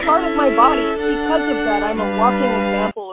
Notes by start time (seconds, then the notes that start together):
0.00 C#4 E4 A4 E5
0.95 D4 F#5
1.95 G3 B4 F5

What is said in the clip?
part of my body. Because of that, I'm a walking example